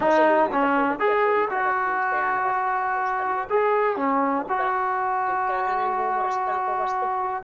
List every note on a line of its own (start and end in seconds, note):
0.00 0.50 D#4
0.52 0.99 C#4
0.99 1.49 G#4
1.50 3.48 F#4
3.49 3.96 G#4
3.96 4.45 C#4
4.48 7.43 F#4